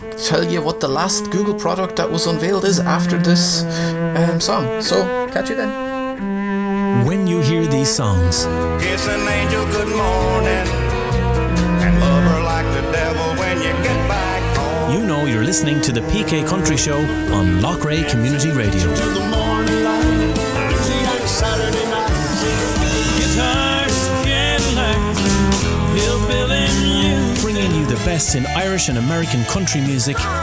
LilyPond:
\new Staff \with { instrumentName = "cello" } { \time 4/4 \tempo 4 = 68 a4 gis4 a4 f4 | e4 a8 b8 c'4 g4 | a4 b4 c'4 a4 | ais4 f4 ais4 c'4 |
ais4 dis'4 dis4 dis'4 | d'2 dis'4 c'4 | ais4 dis'2 c'8 ais8 | gis8 g8 gis4 g4 gis4 | }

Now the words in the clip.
tell you what the last Google product that was unveiled is after this um song. So catch you then. When you hear these songs, Kiss an angel good morning and love her like the devil when you get back home. you know you're listening to the PK Country Show on Lochray Community Radio. The best in Irish and American country music.